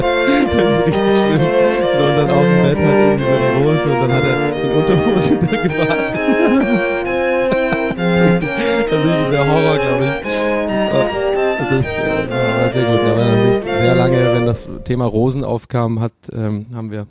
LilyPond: <<
  \new Staff \with { instrumentName = "violin" } { \time 4/4 \tempo 4 = 132 f''4 d''4 dis''4 c''4 | d''4 c''4 ais'4 c''4 | d''8 ais'8 f''4 dis''2 | f''8 g''4 gis''4 g''4 gis''8~ |
gis''8 g''4 f''4 g''8 f''8 dis''8~ | dis''8 f''8 g''8 gis''8 g''8 gis''4 ais''8~ | ais''4 a''4 g''4 f''4 | d''4 dis''4 f''4 d''4 | }
  \new Staff \with { instrumentName = "horn" } { \time 4/4 c''4 ais'2 c''4~ | c''8 ais'8 a'4 g'4 f'4~ | f'2 g'2 | gis'8 ais'4 gis'4 cis''4 c''8~ |
c''4 ais'8 gis'4 ais'4. | gis'2 ais'8 c''4 dis''8~ | dis''8 d''8 dis''8 f''8 ais'4 c''4 | ais'2 c''4. ais'8 | }
  \new Staff \with { instrumentName = "horn" } { \time 4/4 f'2 g'4 f'4~ | f'4. dis'8 d'4 c'4 | ais1~ | ais8 dis'2 f'4.~ |
f'8 e'4 c'4 cis'4 dis'8~ | dis'8 cis'2 dis'4. | f'8 g'4 f'8 dis'4 c'4 | f'4 g'4 f'2 | }
  \new Staff \with { instrumentName = "cello" } { \time 4/4 a4 ais4 g4 a4 | ais4 f4 g4 a4 | ais4 d4 dis2~ | dis8 dis'8 cis'8 c'4 ais4 c'8~ |
c'4. f4 ais4 c'8~ | c'8 cis'4 c'8 ais8 gis4 g8 | gis8 ais8 c'8 d'8 dis'8 c'8 a4 | ais8 gis8 g4 a8 f8 ais4 | }
>>